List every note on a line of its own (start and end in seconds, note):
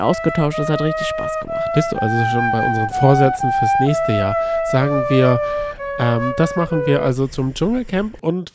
0.00 0.48 E5
0.49 1.44 D#5
1.46 1.93 E5
1.94 2.89 G5
2.89 3.37 F#5
3.39 3.86 G5
3.86 4.78 E5
4.78 5.74 D5
5.77 6.68 C#5
6.68 7.16 B4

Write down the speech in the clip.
ausgetauscht. Das hat richtig Spaß gemacht. Bist du also schon bei unseren Vorsätzen fürs nächste Jahr? Sagen wir, ähm, das machen wir also zum Dschungelcamp und